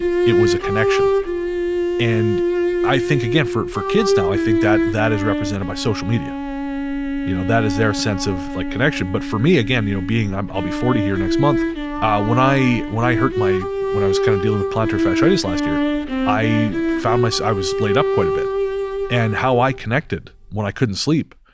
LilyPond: \new Staff \with { instrumentName = "viola" } { \time 4/4 \tempo 4 = 97 f'4 g'4 f'2~ | f'2 g'4 e'4 | d'4 cis'2.~ | cis'1~ |
cis'4 d'4 e'4 d'4~ | d'4 e'8 fis'8 g'2 | e'4 d'4 c'8 d'8 e'8 fis'8 | g'1 | }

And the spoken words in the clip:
It was a connection. And I think again for for kids now, I think that that is represented by social media. You know, that is their sense of like connection. But for me, again, you know, being I'm, I'll be 40 here next month. Uh, when I when I hurt my when I was kind of dealing with plantar fasciitis last year, I found my I was laid up quite a bit, and how I connected when I couldn't sleep.